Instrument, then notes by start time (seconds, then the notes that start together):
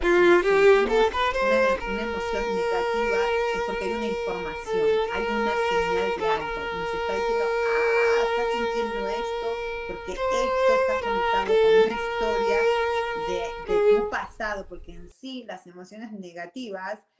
violin
0.02 F4
0.42 G4
0.88 A4
1.12 B4
1.33 C5
1.79 A#4
4.64 A4
5.08 A#4
6.19 A4
6.39 A#4
10.16 C5
11.01 A#4
11.47 A4
11.89 A#4
13.67 G#4